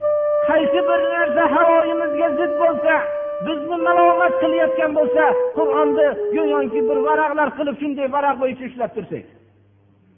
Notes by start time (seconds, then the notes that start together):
0.00 D5
0.57 C#5
1.18 D5
3.78 C5
4.95 B4
5.54 A4
6.14 G#4
6.70 A4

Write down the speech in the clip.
qaysi bir narsa havoyimizga zid bo'lsa bizni malomat qilayotgan bo'lsa qur'onni go'yoki bir varaqlar qilib shunday varaq bo'yicha ushlab tursak.